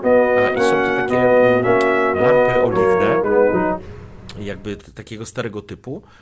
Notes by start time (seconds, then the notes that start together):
0.00 B3 F#4 D#5
0.55 A#3 C#4 F#5
1.08 B3 D#5
1.62 A#3 C#4 E5
2.14 B3 D#5
2.70 F#3 A#3 C#5
2.95 E4
3.22 G#3 B3 D#4 B4
3.52 F#3 D#4